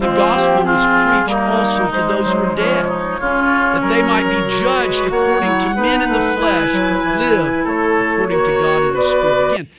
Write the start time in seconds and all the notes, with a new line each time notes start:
0.00 F3 G#3 C4 F4
0.30 A#3 G4
0.62 C4 F4 G#4
1.25 G3 A#3 D#4 A#4
1.91 G#3 C5
2.24 F#3
2.54 F3 C#4 C#5
2.88 D#4
3.19 C#3 C#4 F4
3.81 F#3 A#4
4.46 F#4
4.78 G#3 B4
5.09 A#3 C#5 F#5
5.40 F#3 E4
5.75 B3 D#4 B4
6.08 A3
6.34 G#3 E4
6.40 G#5
6.72 F#3
7.03 E3
7.64 A3 A4 C#5
8.27 A#3 F#4 C#5
8.93 B3 B4 D5